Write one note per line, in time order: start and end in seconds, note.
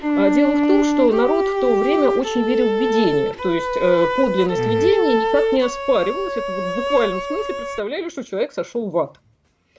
0.00 1.11 D4
1.11 2.22 G4
2.22 3.33 A4
3.38 4.47 B4
4.47 5.59 A4
5.60 7.80 C#5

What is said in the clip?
А дело в том, что народ в то время очень верил в видение. То есть э, подлинность угу. видения никак не оспаривалась. Это вот в буквальном смысле представляли, что человек сошел в ад.